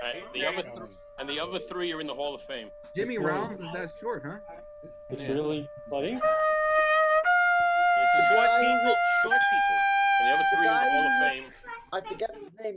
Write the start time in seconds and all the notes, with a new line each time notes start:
0.00 D5
6.20 D#5
7.24 F5
9.30 G5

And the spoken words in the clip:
Right. The other th- and the other three are in the Hall of Fame. Jimmy Rollins is that short, huh? Yeah. Really funny. And it's just Short guy who people. hit- Short people. And the other The three in the Hall of hit- Fame. I forget his name.